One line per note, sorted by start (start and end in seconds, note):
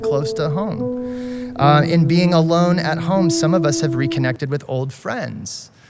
0.00 0.77 A3
0.77 1.56 B3
1.59 3.15 E3
3.15 4.33 E4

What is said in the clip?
close to home. Uh, in being alone at home, some of us have reconnected with old friends